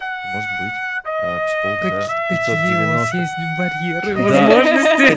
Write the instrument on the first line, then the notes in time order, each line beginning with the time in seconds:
trumpet
0.00 F#5
1.04 D#5
2.08 E5
3.11 F#5
4.15 D#5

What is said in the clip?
и может быть э, психолог за Каки- какие у вас 590. есть барьеры, Да. возможности?